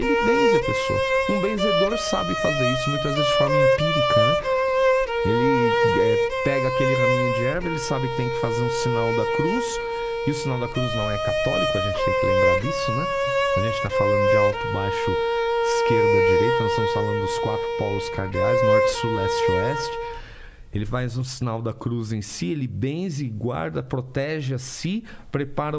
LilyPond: \new Staff \with { instrumentName = "violin" } { \time 4/4 \tempo 4 = 95 ais'4 c''4. d''8 dis''4~ | dis''4 d''8 c''8 d''4 c''4 | ais'2 c''2 | ais'1~ |
ais'4 dis''2 c''4 | cis''2 c''4 ais'4~ | ais'1~ | ais'4 c''4 ais'2 | }